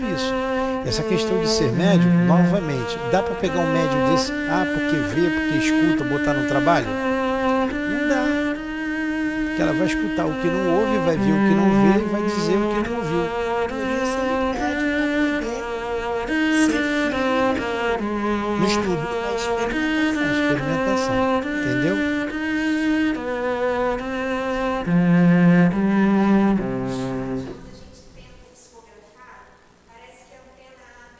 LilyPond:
\new Staff \with { instrumentName = "cello" } { \time 4/4 \tempo 4 = 70 c'4 a4 f4 ais4 | c'4 d'4 dis'4 d'4 | c'4 d'4 dis'2 | c'4 g4 gis4 ais4 |
c'4 d'4 ais4 dis'8 d'8 | c'8 ais8 gis4 ais4 dis'8 d'8 | c'4 d'4 dis'4 b4 | c'4 f4 g4 c4 | }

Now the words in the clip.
isso. Essa questão de ser médium, novamente, dá para pegar um médium desse, ah, porque vê, porque escuta, botar no trabalho? Não dá. Porque ela vai escutar o que não ouve, vai ver o que não vê e vai dizer o que não ouviu. Por isso ele pede para poder ser firme no, no estudo. Na experimentação. Na experimentação. É. Entendeu?